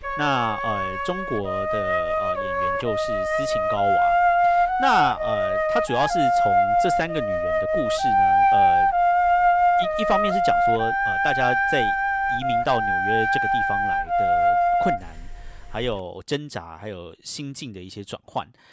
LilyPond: \new Staff \with { instrumentName = "flute" } { \time 4/4 \tempo 4 = 128 cis''2. dis''4~ | dis''4 cis''4 dis''2 | f''2 fis''4 dis''4~ | dis''8 gis''8 f''2 dis''4~ |
dis''4 g''2 f''4~ | f''4 dis''4 f''4 g''4~ | g''2~ g''8 f''8 g''4~ | g''2 f''2 | }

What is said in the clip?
那呃，中国的呃演员就是斯琴高娃。那呃，他主要是从这三个女人的故事呢，呃。一一方面是讲说，呃，大家在移民到纽约这个地方来的困难，还有挣扎，还有心境的一些转换。